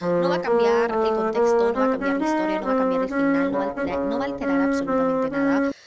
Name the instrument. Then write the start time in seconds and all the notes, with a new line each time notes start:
bassoon
0.00 F3
0.45 A#3
0.88 A3
1.33 A#3
1.74 C4
2.00 C#4
2.19 D#4
2.64 C4
3.09 C#4
3.51 C#3
3.76 C#4
3.87 C#3
4.39 C#4
4.86 C4
5.29 C#4